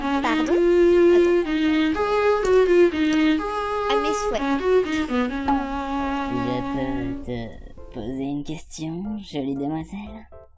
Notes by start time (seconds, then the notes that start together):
0.00 C#4
0.22 D#4
0.48 F4
1.45 D#4
1.94 G#4
2.42 F#4
2.66 F4
2.92 D#4
3.38 G#4
4.38 C#4
4.59 F#4
4.84 D#4
5.08 B3
5.29 C#4